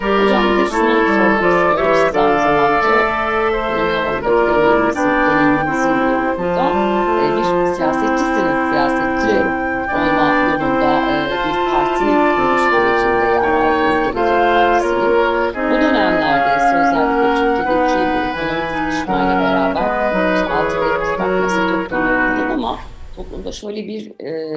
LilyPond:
<<
  \new Staff \with { instrumentName = "flute" } { \time 4/4 \tempo 4 = 85 d''4 cis''4 d''8 e''8 f''4 | e''2 d''4 g''4~ | g''4 a''2 g''4~ | g''1 |
a''2 g''2 | f''4 cis''4 dis''4 f''4 | fis''2 gis''4 fis''8 e''8 | dis''4 cis''2 b'4 | }
  \new Staff \with { instrumentName = "oboe" } { \time 4/4 ais'4 a'4. cis''8 d''4~ | d''4 c''4 ais'4 d''4 | c''1~ | c''2 d''4 c''4~ |
c''4 d''2 cis''4 | c''4 ais'4 gis'2 | ais'4 b'2 ais'4 | b'4. ais'16 gis'16 ais'4 fis'4 | }
  \new Staff \with { instrumentName = "clarinet" } { \time 4/4 g'8 f'8 e'4 f'8 g'8 a'4~ | a'2 f'8 e'8 d'4 | e'4 f'2 e'4~ | e'2 d'4 e'4 |
f'2. dis'4 | f'2 dis'4 cis'4~ | cis'4 dis'4 e'8 dis'8 cis'4 | b8 dis'8 gis'4 fis'8 e'8 dis'4 | }
  \new Staff \with { instrumentName = "bassoon" } { \time 4/4 g4 a8 g8 f8 e8 d4 | a2 ais4 b4 | c'4 f8 g8 a8 f8 c'4~ | c'2 b4 c'4 |
f'8 e'8 d'8 c'8 ais2 | a4 ais4 c'4 cis'4 | ais4 b4 e4 fis4 | gis8 fis8 e4 fis4 b,4 | }
>>